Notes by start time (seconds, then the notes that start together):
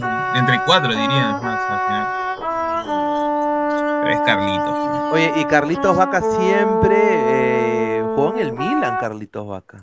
0.02 F#4
0.94 C#4
1.42 F#4
2.41 E4
2.85 D4
5.71 C#4
6.18 A3
8.58 F#4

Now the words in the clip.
Entre cuatro, dirían, más al final es Carlitos. Oye, y Carlitos Vaca siempre eh, jugó en el Milan, Carlitos Vaca.